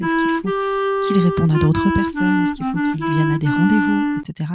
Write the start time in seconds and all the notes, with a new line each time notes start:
0.00 E4
0.43 G4
1.50 F4
1.70 E4
2.12 D4
2.57 C4
2.73 D4
2.98 E4
3.41 D4